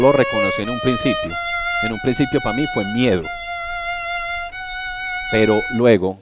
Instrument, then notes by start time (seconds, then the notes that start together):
violin
0.00 C#5
0.64 D#5
1.29 F5
1.92 F#5
3.23 F5
4.51 F#5